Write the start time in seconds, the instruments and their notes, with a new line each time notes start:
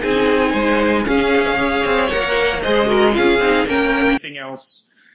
0.00 cello C4, viola D#4, violin G#4 G#5
0.50 cello G#3, violin C5
1.04 viola C#4, cello C#4, violin G#4 F5
1.56 viola G#4, violin C#5
1.84 cello C4
2.08 cello A#3, viola A#4, violin F#5
2.61 cello G#3, viola G#4, violin C5 D#5
2.86 viola F#4, violin A#4
3.12 cello C#4, viola F4, violin G#4 F5
3.39 cello C4, viola D#4
3.66 cello A#3, viola C#4, violin A#4 G5